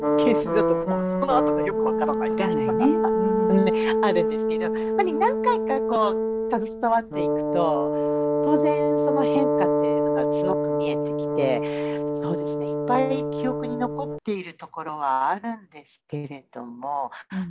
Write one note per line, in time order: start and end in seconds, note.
0.00 0.42 D3
0.45 0.85 E3
0.85 1.27 F#3
1.27 1.69 D3
1.69 7.10 A3
7.10 14.18 D3